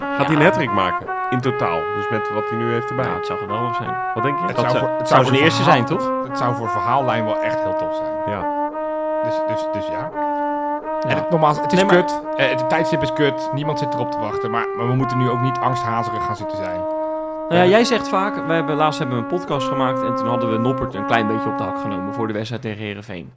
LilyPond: \new Staff \with { instrumentName = "trombone" } { \time 4/4 \tempo 4 = 86 cis'8 dis'8 f'8 fis'8 gis'2~ | gis'4 f'8 fis'8 f'8 dis'4 cis'8~ | cis'8 c'8 cis'8 f'8 dis'2 | d'8 dis'2 d'4 dis'8~ |
dis'8 d'4 dis'2 d'8~ | d'8 g'4 f'2 dis'8~ | dis'4. cis'2~ cis'8 | c'2 cis'2 | }